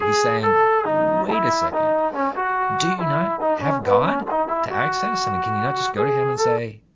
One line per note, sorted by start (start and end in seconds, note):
0.00 0.41 G#4
0.42 0.84 A4
0.84 1.27 D#4
1.31 1.72 E4
1.72 2.13 D#4
2.13 2.35 C#4
2.35 2.99 F#4
2.99 3.40 E4
3.40 3.60 D#4
3.60 3.81 C#4
3.85 4.03 B3
4.03 4.24 C#4
4.30 4.48 D#4
4.48 4.69 E4
4.69 5.96 F#4
5.96 6.38 G#4
6.38 6.58 A4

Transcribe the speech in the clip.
He's saying, wait a second. Do you not have God to access? I mean, can you not just go to him and say,